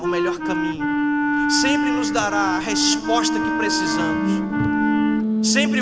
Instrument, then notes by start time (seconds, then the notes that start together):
clarinet
0.00 F4
0.36 D#4
0.76 D4
2.25 D#4
2.64 D4
3.00 D#4
4.47 D4